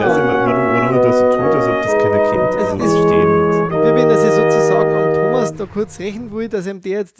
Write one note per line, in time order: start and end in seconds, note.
0.00 0.93 A#3
0.00 0.92 C#4
0.00 1.85 F#4
0.00 0.46 F#5
0.46 0.92 E5
0.92 1.38 B3
0.92 1.39 B3
0.92 2.76 D#5
1.40 1.85 A#3
1.40 1.85 C#4
1.85 2.31 G#3
1.85 2.77 D#4
1.85 2.78 B4
2.32 2.78 F#3
2.77 3.68 E3
2.77 3.69 G#3
2.77 3.68 G#4
2.77 3.70 C#5
3.68 5.53 D#3
3.68 5.54 A#3
3.68 5.52 G4
3.68 5.55 D#5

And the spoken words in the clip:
ich weiß nicht, mehr, warum, warum er das so tut, als ob das keiner kennt. Also Also, das- verstehe ich nicht. wie wenn er sich sozusagen am Thomas da kurz rächen will, dass ihm der jetzt